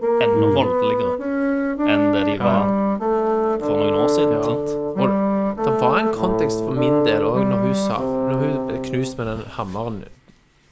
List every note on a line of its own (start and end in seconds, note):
0.00 0.60 A#3
0.60 1.18 B3
1.18 1.76 C#4
1.76 2.36 D4
2.39 2.99 G3
2.99 3.59 A3
3.59 4.94 D3
4.94 5.54 G3
5.56 6.14 A3
6.14 6.74 A2
6.74 7.33 D3
7.33 7.93 G3
7.95 9.15 C3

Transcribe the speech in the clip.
Mm. enda voldeligere enn det de Ja, var for noen år siden. Ja. sant? Og det var en kontekst for min del òg når hun sa Når hun ble knust med den hammeren